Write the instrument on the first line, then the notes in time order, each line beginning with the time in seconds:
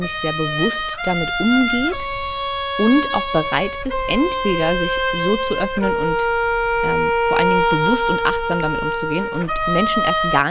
oboe
0.01 D#5
0.97 F5
1.91 C#5
3.89 C5
5.81 A#4
9.47 D#5